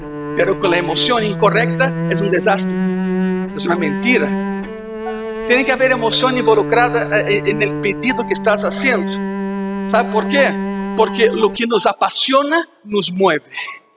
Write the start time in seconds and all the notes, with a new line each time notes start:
0.00 D3
1.19 E3
2.34 F#3
3.48 G3
4.65 A3
5.78 D3
8.09 G3